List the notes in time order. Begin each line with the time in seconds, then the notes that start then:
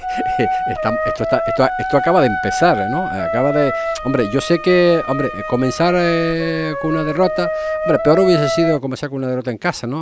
0.00 F#5
0.75 D#5
1.17 E5
1.57 F#5
3.17 E5
3.95 D#5
6.37 C#5
7.18 D#5
7.97 E5